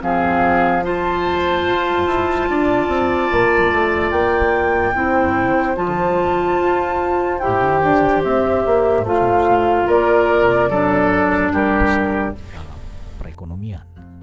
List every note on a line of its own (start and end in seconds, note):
0.00 1.66 F3
0.00 0.82 C4
0.00 0.84 G#4
0.00 0.84 F5
0.82 4.93 F4
0.82 2.48 C5
0.82 4.11 A5
1.66 2.07 F4
2.07 2.48 E4
2.49 2.88 D4
2.49 4.94 D5
2.88 3.29 C4
3.31 3.71 A#3
3.71 4.11 A3
4.11 4.93 A#3
4.11 5.75 G5
4.94 5.76 C4
4.94 5.75 E4
4.94 9.86 C5
5.75 6.59 F3
5.75 7.39 F4
5.75 7.39 A5
6.59 7.40 F4
7.39 7.82 E4
7.39 9.06 G4
7.39 8.21 G5
7.83 8.23 D4
8.23 8.64 C4
8.23 9.05 E5
8.66 9.03 A#3
9.03 9.85 A3
9.03 10.70 F4
9.03 9.89 F5
9.86 10.70 A#3
9.86 10.69 A#4
9.86 11.53 D5
10.70 11.52 F#3
10.70 12.35 D4
10.70 11.52 A4
11.52 12.34 G3
11.52 12.35 G4
11.52 12.35 A#4